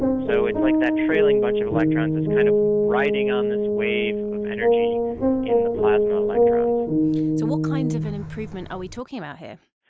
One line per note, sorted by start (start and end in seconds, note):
0.00 0.25 C4
0.25 0.54 G#3
0.54 1.10 D#4
1.12 1.68 G#3
1.71 2.25 D#3
2.25 4.60 G#3
4.60 5.16 A#3
5.20 5.47 C4
5.47 5.76 A#3
5.76 6.32 G#3
6.33 6.87 A#3
6.87 7.99 D#3